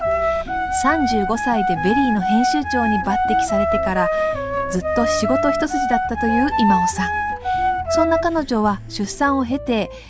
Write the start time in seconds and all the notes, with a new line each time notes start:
0.00 E5
0.46 F#5
1.33 G#5
1.53 F#5
1.75 G#5
2.19 F#5
2.62 G#5
3.07 F#5
3.47 E5
3.92 D#5
4.34 C#5
4.81 D#5
5.22 E5
5.67 F#5
6.14 G#5
6.50 A5
6.95 G#5
7.42 F#5
7.85 E5